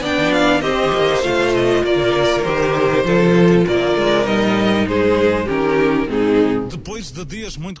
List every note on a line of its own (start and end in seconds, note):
0.00 0.60 B3
0.00 0.62 D4
0.00 0.61 D5
0.00 0.32 G5
0.32 0.61 F5
0.60 0.91 C4
0.60 1.21 G4
0.60 1.83 C5
0.60 1.21 D#5
0.92 1.22 A#3
1.21 1.83 A3
1.21 2.43 F4
1.21 1.53 F5
1.54 1.84 D#5
1.83 2.44 A#3
1.83 3.04 A#4
1.83 2.42 D5
2.42 3.04 D#3
2.42 3.05 G4
2.42 3.64 C5
3.04 3.65 F3
3.04 4.23 F4
3.04 3.66 A4
3.66 3.96 A#3
3.66 4.87 A#4
3.66 4.26 D5
3.96 4.25 G#3
4.23 4.85 G3
4.23 5.45 D#4
4.23 4.87 D#5
4.87 5.47 G#3
4.87 5.45 G#4
4.87 5.48 C5
5.45 6.07 D#3
5.45 6.07 C#4
5.45 6.05 G4
5.45 6.09 A#4
6.07 6.67 G#2
6.07 6.67 C4
6.07 6.70 D#4
6.07 6.69 G#4